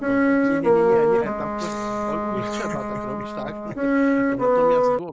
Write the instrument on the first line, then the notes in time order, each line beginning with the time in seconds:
bassoon
0.00 C#4
0.63 A#3
1.24 G#3
3.74 C#4
4.38 B3